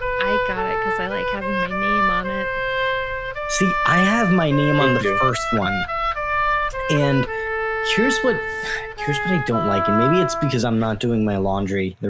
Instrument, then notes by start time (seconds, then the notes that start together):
oboe
0.00 B4
0.55 A4
1.09 B4
1.40 C5
1.69 D5
2.23 C5
3.34 D5
4.49 C5
5.04 D5
5.32 E5
5.60 F5
5.87 E5
6.15 D5
6.72 C5
6.99 B4
7.26 A4
8.97 G#4
9.50 E4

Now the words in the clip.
I got it because I like having my name on it. See, I have my name Me on the too. first one. And here's what here's what I don't like and maybe it's because I'm not doing my laundry the